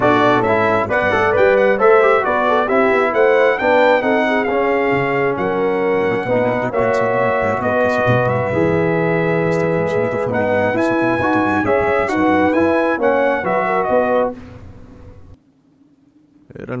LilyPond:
<<
  \new Staff \with { instrumentName = "trumpet" } { \time 4/4 \tempo 4 = 134 d''4 e''4 fis''4 g''8 fis''8 | e''4 d''4 e''4 fis''4 | g''4 fis''4 f''2 | fis''2. e''4~ |
e''4 dis''4. e''4.~ | e''2. fis''4 | gis''2 e''4 fis''4 | gis''4 fis''4 e''4 dis''4 | }
  \new Staff \with { instrumentName = "horn" } { \time 4/4 a'2 d''2 | c''4 b'8 a'8 g'4 c''4 | b'4 a'8 gis'2~ gis'8 | ais'2 b'4 cis''4~ |
cis''4 b'2.~ | b'1~ | b'2 cis''4 b'4~ | b'4 cis''4 b'8 ais'8 b'4 | }
  \new Staff \with { instrumentName = "trombone" } { \time 4/4 fis'4 e'4 b'8 a'8 b'4 | a'8 g'8 fis'4 e'2 | d'4 dis'4 cis'2~ | cis'2 dis'4 fis'4~ |
fis'2. gis'4~ | gis'2. dis'4 | e'4 fis'4 gis'4 fis'4 | e'4 cis'4 fis'2 | }
  \new Staff \with { instrumentName = "tuba" } { \time 4/4 d'4 cis'4 b8 a8 g4 | a4 b4 c'8 b8 a4 | b4 c'4 cis'4 cis4 | fis2 b4 ais4~ |
ais4 b4 b,4 e4~ | e2 gis4 b4 | e'4 dis'4 cis'4 dis'4 | e'4 ais4 fis4 b4 | }
>>